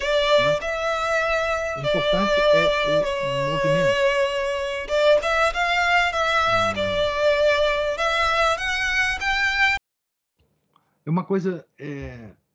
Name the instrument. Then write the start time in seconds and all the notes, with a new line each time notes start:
violin
0.00 D5
0.61 E5
1.83 D5
3.03 C#5
4.88 D5
5.22 E5
5.53 F5
6.12 E5
6.75 D5
7.97 E5
8.57 F#5
9.20 G5